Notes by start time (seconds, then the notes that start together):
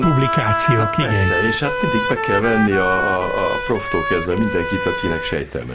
0.00 E4
1.06 A4
1.63 B4
2.15 A4
2.42 G4
2.70 F#4
3.19 B4
3.74 C#5
4.29 B4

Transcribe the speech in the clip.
publikációk, hát igen. Persze, és hát mindig be kell venni a, a, a proftól kezdve mindenkit, akinek sejtelme